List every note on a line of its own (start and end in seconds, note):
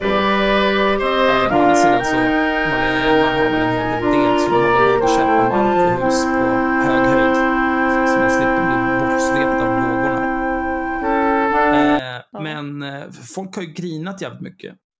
0.00 1.00 G3
0.00 1.50 G4
0.00 0.99 B4
0.00 0.99 D5
0.99 1.49 C4
0.99 1.49 C5
0.99 1.50 D#5
1.49 1.99 D4
1.49 2.00 F4
1.49 4.49 A#4
1.49 1.98 F5
1.98 3.98 D#4
1.98 2.98 D#4
1.98 3.73 G5
2.98 3.48 D#3
3.51 4.01 D#4
3.75 4.00 G#5
3.98 4.49 D4
3.98 4.73 F4
3.98 5.02 A#5
4.49 5.24 A#3
4.49 4.99 D5
4.76 5.01 G4
4.99 5.49 E4
4.99 10.99 C5
4.99 5.49 G5
5.25 5.50 A3
5.49 5.75 G3
5.49 5.99 F4
5.49 5.99 A5
5.75 5.98 F3
5.98 10.98 C4
5.98 11.50 E4
5.98 11.49 G5
10.99 11.49 C#4
10.99 11.99 A4
11.50 11.99 D4
11.50 11.99 F#5